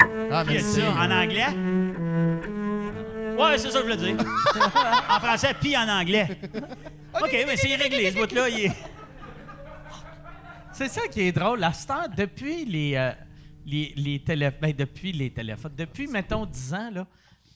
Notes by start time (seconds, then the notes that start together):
0.00 A3
0.47 G#3
0.96 A3
1.46 F#3
1.95 E3
2.45 G#3
2.93 A3
3.92 A2
4.39 D3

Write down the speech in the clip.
Ah, Qui a dit merci. ça? En anglais? Ouais, c'est ça que je voulais dire. en français, puis en anglais. OK, mais c'est réglé, ce bout-là. est- C'est ça qui est drôle. La star, depuis les, euh, les, les téléphones, ben, depuis les téléphones, depuis, mettons, 10 ans, là,